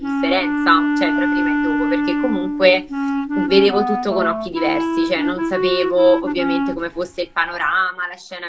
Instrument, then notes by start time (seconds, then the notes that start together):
clarinet
0.00 C#4
0.38 D4
2.88 C#4
3.27 D4
3.47 C#4
3.66 B3
4.06 A3
4.52 E4
5.14 D4
5.34 E4
5.51 F#4
5.94 E4
6.22 D4
6.34 C#4